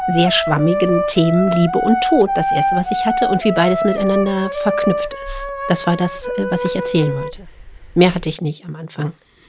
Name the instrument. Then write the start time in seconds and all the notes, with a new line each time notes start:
flute
0.00 F#5
0.26 E5
0.56 D5
1.14 E5
1.66 F#5
2.26 G5
2.83 F#5
3.40 E5
3.96 D5
4.24 C#5
4.52 D5
5.09 C#5
6.21 B4